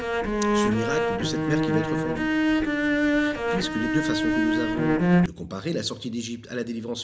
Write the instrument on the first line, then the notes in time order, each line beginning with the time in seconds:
cello
0.00 A#3
0.25 G#3
0.72 A#3
1.22 D#3
2.16 D#4
2.65 D4
3.35 A#3
3.61 D#4
4.77 D#3
4.99 F3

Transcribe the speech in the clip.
ce miracle de cette mer qui va être fendue. Puisque les deux façons que nous avons de comparer la sortie d'Égypte à la délivrance